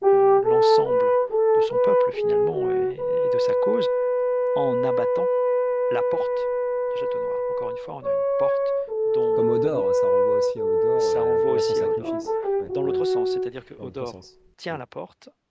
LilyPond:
\new Staff \with { instrumentName = "horn" } { \time 4/4 \tempo 4 = 142 g'4 a'4 b'4 a'4 | b'4 gis'4 fis'4 b'4~ | b'1~ | b'1~ |
b'2. cis''4~ | cis''4 a'2 b'4~ | b'4 a'2.~ | a'8 e'8 a'8 g'8 fis'2 | }